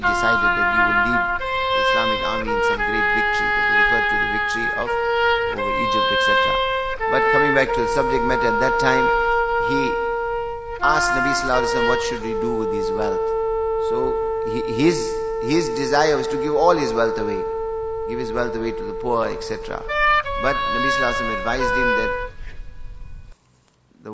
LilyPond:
\new Staff \with { instrumentName = "oboe" } { \time 4/4 \tempo 4 = 86 f'2 c''4. ais'8 | gis'2. ais'4 | c''2 a'4 ais'4~ | ais'2.~ ais'8 f'8~ |
f'8 ais'4 a'2~ a'8~ | a'1~ | a'1~ | a'8 d''8 cis''2 b'4 | }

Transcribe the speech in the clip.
decided that you will lead the Islamic army in some great victory that referred to the victory of over Egypt, etc. But coming back to the subject matter, at that time, he asked Nabi Sallallahu Alaihi Wasallam, what should we do with his wealth? So, his, his desire was to give all his wealth away. Give his wealth away to the poor, etc. But Nabi Sallallahu Alaihi Wasallam advised him that the